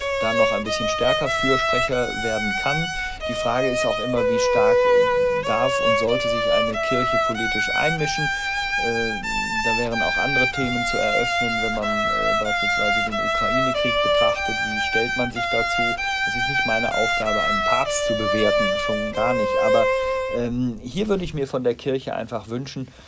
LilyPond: \new Staff \with { instrumentName = "violin" } { \time 4/4 \tempo 4 = 94 cis''4 dis''4 e''4 fis''4~ | fis''4 dis''4. b'4.~ | b'8 cis''4 d''4 e''4 fis''8~ | fis''8 g''2 a''4 g''8~ |
g''8 f''2 e''4 f''8~ | f''8 e''4 d''4 g''4. | f''4 g''4. f''8 e''4 | d''2 c''2 | }